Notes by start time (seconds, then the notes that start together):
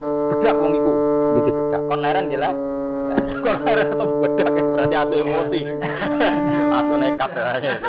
0.00 D3
2.41 C#3
3.57 D3
6.03 D4